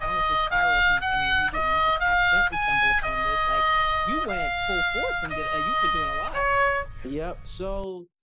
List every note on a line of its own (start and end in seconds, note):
0.00 0.50 D#5
0.50 1.00 F5
1.01 1.51 F#5
1.52 1.99 D#5
1.99 2.50 F5
2.52 3.02 G#5
3.02 4.28 D#5
4.28 5.28 F5
5.29 6.30 D#5
6.33 6.84 C#5